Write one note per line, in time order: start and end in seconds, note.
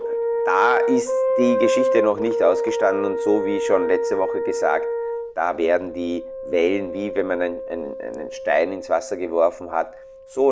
0.00 1.05 A#4
1.05 2.12 C5
2.15 5.36 A#4
5.36 10.45 C5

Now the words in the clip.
da ist die Geschichte noch nicht ausgestanden und so wie schon letzte Woche gesagt, da werden die Wellen, wie wenn man einen, einen Stein ins Wasser geworfen hat, so